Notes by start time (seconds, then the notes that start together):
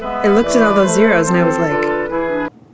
0.00 G#3 B3 B4 E5
0.40 E3 A3 D5
0.64 G#3
0.82 A3 C5
1.25 F3 C4 A4
1.67 D3 F4 B4
2.09 E3 E4 G#4
2.29 D4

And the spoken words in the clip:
I looked at all those zeros and I was like,